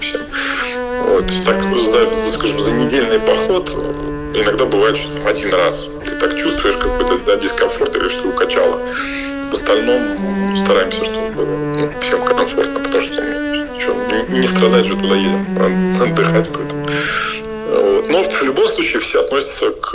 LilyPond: \new Staff \with { instrumentName = "cello" } { \time 4/4 \tempo 4 = 102 d'8 cis'8 b4 fis8 g8 a4 | d4 a4 d2~ | d2~ d16 d'4 b8.~ | b16 ais4 b2 cis'8.~ |
cis'16 d'4 g4 a4 d8.~ | d16 b4 cis'4 d'4 b8.~ | b16 fis4 g4 fis4 e8. | d4 a2. | }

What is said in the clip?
всем. Вот. Так, за, скажем, за недельный поход иногда бывает, что там, один раз ты так чувствуешь какой-то да, дискомфорт или что укачало. В остальном стараемся, чтобы было ну, всем комфортно, потому что ну, что, не страдать же туда едем, а отдыхать, поэтому вот. Но в любом случае все относятся к